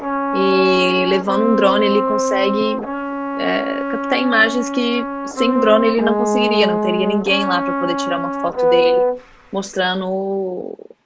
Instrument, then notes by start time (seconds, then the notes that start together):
trombone
0.00 C#4
1.24 C4
2.83 C#4
5.34 C4
5.99 G#3
7.26 C#4
8.53 B3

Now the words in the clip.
e levando um drone, ele consegue é, captar imagens que sem o drone ele não conseguiria, não teria ninguém lá para poder tirar uma foto dele, mostrando